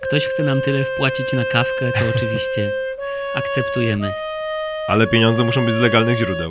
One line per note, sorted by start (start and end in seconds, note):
0.00 2.97 C5
2.97 3.97 C#5
3.99 4.99 D#5
5.01 6.48 C#5